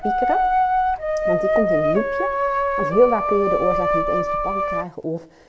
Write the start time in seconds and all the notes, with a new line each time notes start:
0.00 F#5
0.98 D#5
1.94 C#5
2.90 D5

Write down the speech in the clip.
piekeren. Want die komt in een loopje. Want heel vaak kun je de oorzaak niet eens te pakken krijgen of